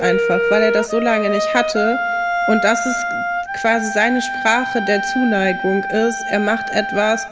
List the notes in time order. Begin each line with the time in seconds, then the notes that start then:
0.00 A#4
0.88 D#5
1.73 F5
3.45 G5